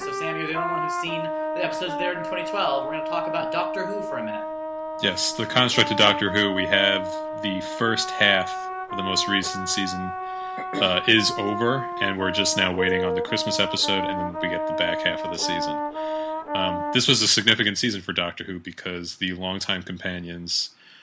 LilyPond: \new Staff \with { instrumentName = "trombone" } { \time 4/4 \tempo 4 = 113 g'4 f'4 dis'4. d'8 | dis'1~ | dis'2~ dis'8. d'4 dis'16~ | dis'2~ dis'8. fis'4~ fis'16~ |
fis'8. f'4 fis'2~ fis'16~ | fis'4 f'2 dis'4 | ais4 dis'4 d'4 dis'4~ | dis'4 d'4 dis'4 d'4 | }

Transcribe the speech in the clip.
So, Sam, you're the only one who's seen the episodes there in 2012. We're going to talk about Doctor Who for a minute. Yes, the construct of Doctor Who. We have the first half of the most recent season uh, is over, and we're just now waiting on the Christmas episode, and then we get the back half of the season. Um, this was a significant season for Doctor Who because the longtime companions,